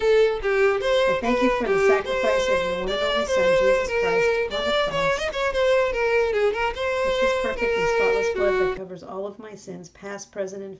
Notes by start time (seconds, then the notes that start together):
0.00 A4
0.42 G4
0.80 C5
1.24 B4
1.65 G4
2.04 C5
2.87 D5
3.27 C5
3.87 A#4
4.50 D5
4.91 C#5
5.18 D#5
5.32 C#5
5.53 C5
5.92 A#4
6.32 G#4
6.53 A#4
6.75 C5
7.55 A#4
8.35 F#4